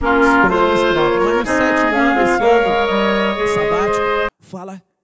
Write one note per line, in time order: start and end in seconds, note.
0.00 0.47 A#3
0.00 0.48 C#4
0.00 0.50 F4
0.00 0.49 A#4
0.47 0.94 A3
0.47 1.44 F4
0.47 0.96 C5
0.47 1.20 C5
0.94 1.42 A#3
0.94 1.44 C#5
1.20 1.44 A#4
1.44 1.90 C4
1.44 1.92 D#4
1.44 2.38 G#4
1.44 1.92 D#5
1.90 2.14 C#4
1.90 2.15 C#4
1.90 2.86 F5
2.14 2.38 C4
2.14 2.39 F4
2.38 2.64 A#3
2.38 3.35 A#4
2.38 3.82 C#5
2.64 2.88 G#3
2.86 3.37 G3
2.86 4.29 D#5
3.35 4.29 G#3
3.35 4.29 G#4
3.85 4.29 C5